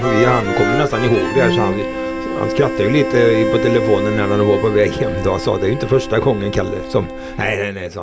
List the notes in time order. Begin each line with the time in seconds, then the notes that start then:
0.00 C4 G4 C5 E5
0.24 A4
0.36 A#4
0.43 D4 F4 F5
0.66 G#4
0.90 E4 G4 C5 G5
1.11 C4 E4 G#5
1.24 A5
1.34 F3 F4
1.56 G3
1.77 C4 E4 G5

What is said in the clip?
Han kommer ju nästan ihåg det här så han, han skrattade ju lite på telefonen när de var på väg hem. Då han sa det är ju inte första gången Kalle som Nej nej nej sa